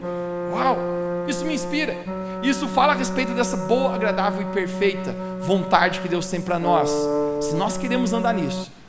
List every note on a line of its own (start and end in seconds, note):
0.00 2.03 F3
2.05 6.60 F#3
6.60 7.62 D3
7.64 8.64 F#3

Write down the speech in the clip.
Uau! Isso me inspira. Isso fala a respeito dessa boa, agradável e perfeita vontade que Deus tem para nós. Se nós queremos andar nisso,